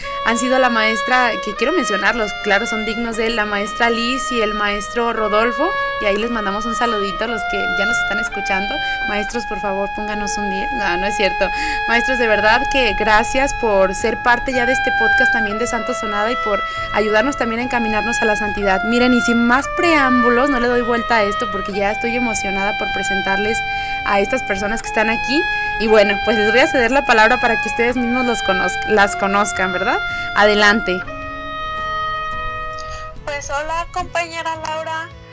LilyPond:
\new Staff \with { instrumentName = "oboe" } { \time 4/4 \tempo 4 = 58 cis''4. dis''8 f''4 dis''4~ | dis''4 cis''4 dis''4 f''4 | g''4 gis''2.~ | gis''2 g''4 e''4~ |
e''4 gis''4 f''4 d''4 | dis''4 g''2. | gis''4 g''4 gis''4 g''4 | f''2 dis''2 | }